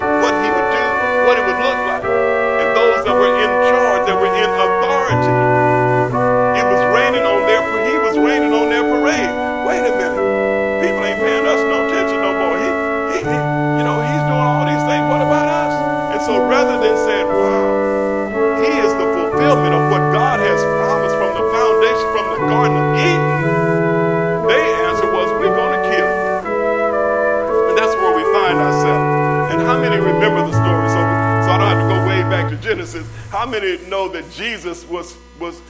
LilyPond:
<<
  \new Staff \with { instrumentName = "trumpet" } { \time 4/4 \tempo 4 = 59 d''2 e''4 d''4 | cis''4 b'4 d''4 e''4 | fis''2 e''2~ | e''4 fis''2.~ |
fis''4 e''2 d''4~ | d''4 cis''4 b'2 | cis''4 d''4 e''8 d''8 cis''4 | b'2 a'2 | }
  \new Staff \with { instrumentName = "horn" } { \time 4/4 a'4 b'4 cis''4 b'4 | ais'4 fis'4 b'4. a'8~ | a'4 b'2 a'4~ | a'1 |
b'2 a'2 | b'4 a'2 gis'4 | a'2 b'4. a'8~ | a'4 gis'4 e'2 | }
  \new Staff \with { instrumentName = "trombone" } { \time 4/4 fis'2 g'4 fis'4~ | fis'4 d'4 fis'4 e'4 | d'2. cis'4~ | cis'4 d'2.~ |
d'2 cis'4 fis'4 | e'2 fis'4 e'4~ | e'4 fis'4 e'4. fis'16 g'16 | fis'4 e'8 d'8 cis'2 | }
  \new Staff \with { instrumentName = "tuba" } { \time 4/4 d'8 cis'8 b4 ais4 b4 | fis4 b,4 b4 cis'4 | d'4 b4 g4 a4~ | a4 d2 d'8 cis'8 |
b8 a8 g4 a4 d4 | gis4 a4 d4 e4 | a8 gis8 fis4 gis4 a4 | d4 e4 a,2 | }
>>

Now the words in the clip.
what he would do, what it would look like. And those that were in charge, that were in authority, it was raining on their, he was raining on their parade. Wait a minute. People ain't paying us no attention no more. He, he, he, you know, he's doing all these things. What about us? And so rather than saying, wow, he is the fulfillment of what God has promised from the foundation, from the Garden of Eden, They answer was, we're going to kill you. And that's where we find ourselves. And how many remember the story? So, so I don't have to go way back to Genesis. How many know that Jesus was, was